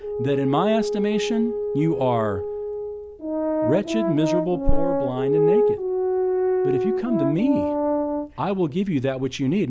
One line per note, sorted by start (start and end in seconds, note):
0.00 3.19 G#4
3.19 3.83 D#4
3.85 4.15 E4
4.15 4.47 D#4
4.50 5.14 C#4
5.14 5.76 G#4
5.76 7.04 F#4
7.04 7.35 E4
7.35 8.31 D4